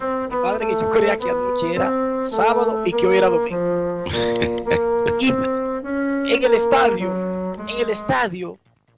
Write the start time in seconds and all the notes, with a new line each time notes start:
0.00 C4
0.29 B3
0.59 A3
1.19 B3
1.74 C4
2.31 A3
2.91 A#3
3.49 F3
4.11 A#2
4.64 A#3
5.25 C4
5.83 C#4
6.43 A#3
6.98 F#3
7.56 G#3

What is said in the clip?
Mi madre que yo creía que anoche era sábado y que hoy era domingo. y en el estadio, en el estadio,